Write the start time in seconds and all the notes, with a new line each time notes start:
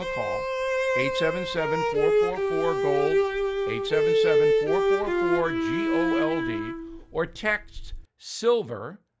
0.00 C5
1.56 A#4
1.94 G#4
2.36 G4
3.89 A4
4.66 G4
5.06 F4
5.43 E4